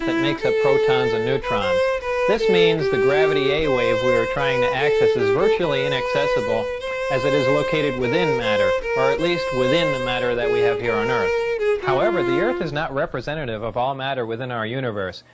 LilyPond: \new Staff \with { instrumentName = "violin" } { \time 4/4 \tempo 4 = 150 e'4 a'2~ a'8 b'8 | c''4 b'4 a'4 g'4~ | g'4 c''2 b'4 | a'4 g'8 a'8 b'2~ |
b'4 c''2. | ais'4 c''4 ais'4 c''4~ | c''2 gis'4 ais'4~ | ais'4 gis'8 fis'8 f'2 | }